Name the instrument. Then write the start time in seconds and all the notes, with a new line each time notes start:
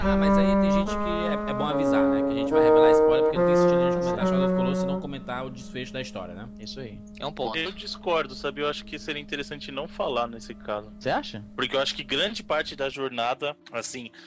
bassoon
0.02 G3
0.85 G#3
1.67 C#3
2.50 D#3
3.34 F3
4.19 F#3
5.01 G#3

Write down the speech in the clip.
Tá, mas aí tem gente que é, é bom avisar, né? Que a gente vai revelar spoiler, porque não tem sentido a gente Tá comentar certo. Shadow of Colossus e não comentar o desfecho da história, né? Isso aí. É um ponto. Eu discordo, sabe? Eu acho que seria interessante não falar nesse caso. Você acha? Porque eu acho que grande parte da jornada, assim,